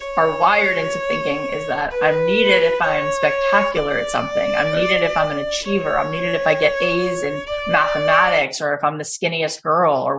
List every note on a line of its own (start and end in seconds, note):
0.00 1.87 C#5
1.90 2.82 B4
2.82 3.74 C#5
3.74 5.61 D5
5.64 7.46 C#5
7.46 8.40 D5